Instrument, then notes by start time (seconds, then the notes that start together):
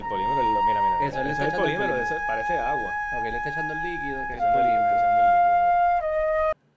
flute
0.00 A#5
1.12 G#5
4.38 F5
6.00 D#5